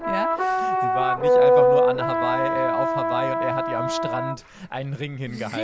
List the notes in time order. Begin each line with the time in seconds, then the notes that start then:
0.00 E4
0.38 F#4
1.19 B3
1.97 E4